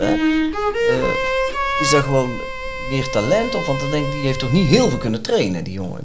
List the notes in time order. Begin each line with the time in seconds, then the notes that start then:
0.01 D#4
0.53 G#4
0.74 A#4
1.01 C5
1.53 C#5
2.02 C5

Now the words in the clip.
eh, eh, is dat gewoon meer talent? Of, want dan denk ik, die heeft toch niet heel veel kunnen trainen, die jongen.